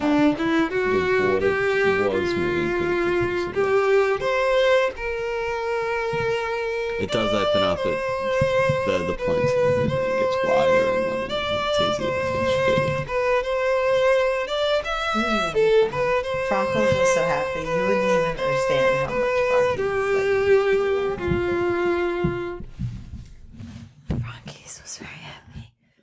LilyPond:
\new Staff \with { instrumentName = "violin" } { \time 4/4 \tempo 4 = 85 d'8 e'8 fis'4 g'4 f'4~ | f'4 g'4 c''4 ais'4~ | ais'2 d''4 c''4~ | c''4 b'4 c''2 |
d''4 c''4. b'8 c''4~ | c''8 d''8 e''4 a'8 b'8 c''4~ | c''4 b'4 c''4 b'4 | g'2 f'2 | }